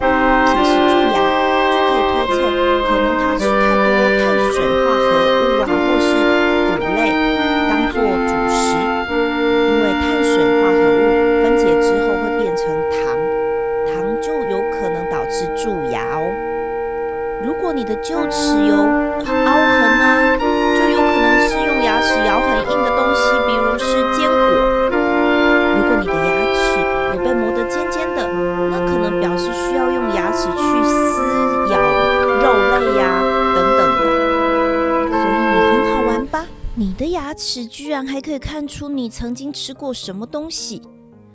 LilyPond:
<<
  \new Staff \with { instrumentName = "oboe" } { \time 4/4 \tempo 4 = 53 c''2. d''4 | dis''4 f''4 g''4 f''4~ | f''2. g''4~ | g''1~ |
g''4 a''4 ais''8 a''8 g''4 | f''4 dis''4 f''4 g''4 | a''1 | g''8 f''8 e''2 c''4 | }
  \new Staff \with { instrumentName = "flute" } { \time 4/4 g'2 c''4 b'4 | c''4 ais'2 a'4 | ais'1~ | ais'1~ |
ais'4 c''4 ais'4. c''8 | d''4 c''4 ais'4 c''4~ | c''2. d''4~ | d''4 c''4 b'4 a'4 | }
  \new Staff \with { instrumentName = "clarinet" } { \time 4/4 dis'8 f'8 g'4 f'8 dis'8 g'4~ | g'4 f'4 dis'8 d'8 c'4 | d'2. dis'4~ | dis'1 |
d'4 dis'4 f'4 g'4~ | g'2 f'4 g'4 | f'1 | g'2 e'2 | }
  \new Staff \with { instrumentName = "bassoon" } { \time 4/4 c'8 d'8 dis'4 gis4 g4 | c'4 d'4 dis'4 f'4 | ais2. dis'4~ | dis'1 |
d'4 c'4 d'4 dis'4 | b4 c'4 d'4 e'4 | f'4 f4 f'8 e'8 d'8 c'8 | b4 c'4 gis4 a4 | }
>>